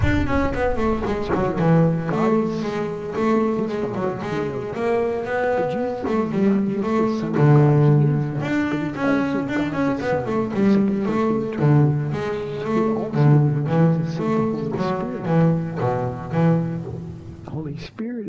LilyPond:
\new Staff \with { instrumentName = "double bass" } { \time 4/4 \tempo 4 = 114 d'8 cis'8 b8 a8 gis8 fis8 e4 | a4 gis4 a4 gis8 fis8 | gis4 ais4 b4. a8 | g4 a4 d2 |
d'4 cis'4 d'8 cis'8 b8 a8 | g4 a4 d4 gis4 | a4 d4 e4 a4 | fis4 e4 b,4 e4 | }